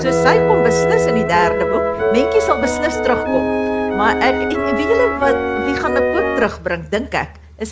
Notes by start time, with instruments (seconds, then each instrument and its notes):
0.00 tuba E3, trombone B3, horn G#4, trumpet E5
1.31 tuba G#3, trombone E4, horn B4
1.97 tuba A3, horn C#5, trumpet F#5
2.59 tuba B3, trombone D#4, horn B4
2.92 horn A4
3.24 tuba C4, horn G#4, trumpet G#5
3.90 trumpet F#5
4.52 trombone C#4, tuba C#4, trumpet E5
5.18 tuba A#3, horn F#4, trumpet F#5
5.83 trombone B3, tuba B3, trumpet D#5
6.13 tuba A#3, trombone C#4